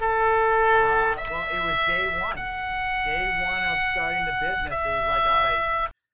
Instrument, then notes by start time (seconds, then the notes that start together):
oboe
0.00 A4
1.16 E5
2.36 F#5
4.70 E5